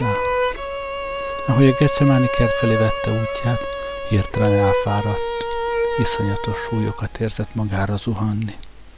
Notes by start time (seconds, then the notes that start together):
0.00 B4
0.56 C#5
4.33 B4
4.86 A#4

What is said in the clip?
el. Ahogy a Gecemáni kert felé vette útját, hirtelen elfáradt, iszonyatos súlyokat érzett magára zuhanni.